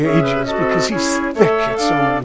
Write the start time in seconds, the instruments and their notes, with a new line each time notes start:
0.00 bassoon C#4, clarinet G#4, oboe C#5, flute E5
0.22 oboe B4
0.45 clarinet F#4, oboe A4, flute D#5
0.57 bassoon C4
0.89 bassoon C#4, clarinet E4, oboe G#4, flute C#5
1.34 bassoon A3, clarinet A4, oboe C#5, flute E5
1.76 bassoon D4, oboe D5, flute F5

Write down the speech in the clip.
ages because he's thick at so many